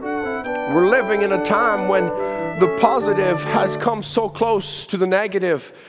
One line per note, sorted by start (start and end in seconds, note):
0.00 0.23 D4
0.00 0.22 F#4
0.00 0.43 A4
0.00 0.43 F#5
0.23 0.42 C4
0.23 0.45 E4
0.42 0.85 B3
0.42 0.84 D4
0.42 0.88 B4
0.42 1.29 G5
0.84 1.30 C#4
0.84 1.27 E4
0.84 1.73 A4
1.29 1.50 D4
1.29 2.57 D4
1.29 2.14 F#5
1.50 1.70 C#4
1.70 1.90 B3
1.70 2.53 B4
1.90 2.12 A3
2.15 2.35 G3
2.15 3.00 E5
2.35 2.57 E3
2.53 2.99 A3
2.53 2.99 C#4
2.53 2.75 A4
2.77 3.19 G4
2.99 3.84 D3
2.99 3.41 D4
2.99 3.85 D5
3.19 3.40 E4
3.41 3.84 A3
3.41 3.84 F#4